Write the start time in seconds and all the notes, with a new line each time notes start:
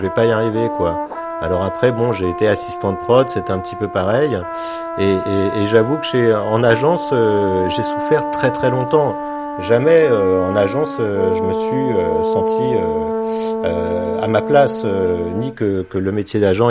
0.00 E4
0.53 D4
1.13 E4
2.21 F4
4.40 E4
6.65 D4
10.00 C#4
11.11 A3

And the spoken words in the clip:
vais pas y arriver, quoi. Alors après, bon, j'ai été assistant de prod, c'était un petit peu pareil. Et, j'avoue que chez, en agence, euh, j'ai souffert très très longtemps. Jamais euh, en agence euh, je me suis senti à ma place, ni que, que le métier d'agent